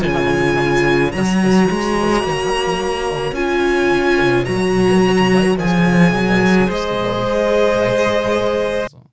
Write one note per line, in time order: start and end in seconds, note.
0.00 1.13 C#3
0.00 1.11 F4
0.00 6.67 C#5
0.00 1.12 G#5
1.12 1.69 F#3
1.12 3.35 F#4
1.12 3.34 A#5
1.70 2.23 G#3
2.23 3.32 A#3
3.32 4.43 C#4
3.32 4.44 F4
3.32 4.44 G#5
4.44 5.57 F#3
4.44 5.56 F#4
4.44 5.56 A#5
5.57 6.12 F3
5.57 8.87 G#4
5.57 6.70 G#5
6.12 6.68 F#3
6.67 8.87 G#3
6.67 8.87 C5
6.67 8.87 D#5